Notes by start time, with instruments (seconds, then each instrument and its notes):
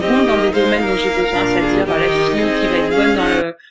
0.00 cello C4, viola D#4, violin G4 D#5
0.29 cello A#3
0.52 cello G#3, violin C5 F5
0.79 cello A#3, violin A#4
1.33 cello A#2, viola D4
1.60 violin G#4
1.85 cello D#3, viola D#4, violin G4 D#5
2.37 cello C4, violin G#4
2.90 cello C#4, viola C#4, violin F5
3.15 viola D#4, violin F#5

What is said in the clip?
bons dans des domaines dont j'ai besoin, c'est-à-dire euh, la fille qui va être bonne dans le,